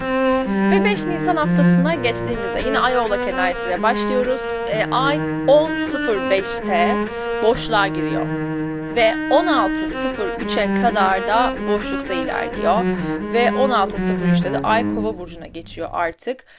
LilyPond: \new Staff \with { instrumentName = "cello" } { \time 4/4 \tempo 4 = 127 c'4 g4 dis4 f4 | ais,4 ais8 a8 ais8 b8 c'8 ais8 | gis4 ais4 dis2 | dis'8 d'8 c'8 ais8 gis4 ais4 |
dis2. dis'4~ | dis'4 c'8 ais8 gis8 g8 gis8 ais8 | c'8 gis8 cis'8 c'8 ais8 gis8 fis8 dis8 | gis4. fis8 f8 cis8 gis,4 | }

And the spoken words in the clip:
Ve 5 Nisan haftasına geçtiğimizde yine Ay Oğlak enerjisiyle başlıyoruz. E, Ay 10.05'te boşluğa giriyor ve 16.03'e kadar da boşlukta ilerliyor ve 16.03'te de Ay Kova burcuna geçiyor artık.